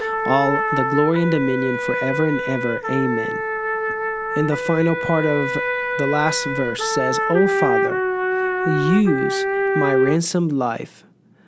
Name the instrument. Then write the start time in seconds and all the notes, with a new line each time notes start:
trumpet
0.00 A4
1.14 B4
2.83 A4
4.50 B4
6.79 A4
7.34 G4
7.89 F#4
9.05 G4